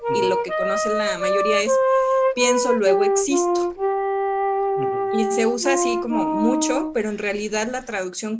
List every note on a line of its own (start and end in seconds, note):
0.00 0.47 A#4
0.47 1.17 D#5
1.18 1.64 D5
1.64 2.34 C5
2.34 2.80 B4
2.80 3.26 G4
3.26 3.72 F4
3.75 5.59 G4
5.59 6.05 F4
6.05 6.99 D#4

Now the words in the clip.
y lo que conoce la mayoría es, pienso, luego existo. Y se usa así como mucho, pero en realidad la traducción